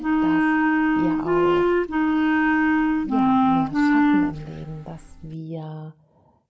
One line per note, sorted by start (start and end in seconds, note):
0.00 1.23 D#4
1.23 1.85 F4
1.88 3.06 D#4
3.06 3.68 C4
3.70 4.32 D4